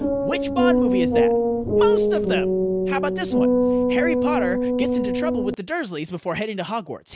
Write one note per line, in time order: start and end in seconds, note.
0.00 0.56 C#4
0.56 1.11 B3
1.11 1.66 A#3
1.69 2.24 G#3
2.24 3.30 F#3
3.30 5.53 B3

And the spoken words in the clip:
Which Bond movie is that? Most of them! How about this one? Harry Potter gets into trouble with the Dursleys before heading to Hogwarts.